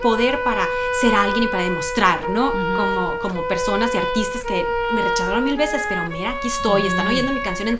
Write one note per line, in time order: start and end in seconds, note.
0.00 2.21 B4
2.21 3.32 A#4
3.34 4.44 B4
4.44 5.55 A#4
5.56 6.09 G#4
6.09 7.76 C#5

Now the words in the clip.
poder para ser alguien y para demostrar, ¿no? como, como personas y artistas que me rechazaron mil veces, pero mira, aquí estoy, están oyendo mi canción en